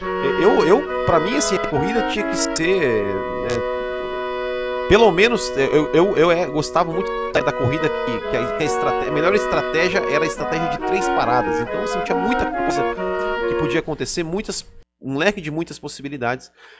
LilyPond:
<<
  \new Staff \with { instrumentName = "flute" } { \time 4/4 \tempo 4 = 139 cis''2 dis''4 e''4 | fis''4 e''4 dis''2~ | dis''1~ | dis''1 |
cis''4 dis''2 e''4 | fis''4 dis''2 cis''4 | dis''8 f''8 fis''4 gis''4 dis''8 f''8 | fis''4 f''4 dis''4 cis''4 | }
  \new Staff \with { instrumentName = "oboe" } { \time 4/4 ais'2 b'2 | ais'4 gis'8 ais'8 b'2~ | b'1~ | b'1 |
cis''4 b'2. | cis''4 b'2 cis''4 | b'4 ais'4 gis'8 ais'8 b'4 | ais'4 gis'8 cis''8 ais'2 | }
  \new Staff \with { instrumentName = "clarinet" } { \time 4/4 fis'2. gis'4 | cis'8 dis'8 e'4 fis'2~ | fis'1~ | fis'1~ |
fis'2. gis'4 | fis'1 | b4 fis'8 f'8 dis'4 gis'4 | cis'8 dis'8 f'4 fis'4 f'4 | }
  \new Staff \with { instrumentName = "bassoon" } { \time 4/4 fis2 b8 ais8 gis4 | ais8 c'8 cis'4 b2~ | b1~ | b1 |
ais4 b4 ais4 gis4 | ais4 b2 ais4 | gis4 dis'8 cis'8 b8 ais8 gis4 | ais8 c'8 cis'8 ais8 fis8 gis8 ais4 | }
>>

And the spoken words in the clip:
Eu eu para mim assim, a corrida tinha que ser, né, pelo menos eu, eu, eu, eu gostava muito da corrida que, que, a, que a, estratégia, a melhor estratégia era a estratégia de três paradas. Então, assim, tinha muita coisa que podia acontecer, muitas, um leque de muitas possibilidades.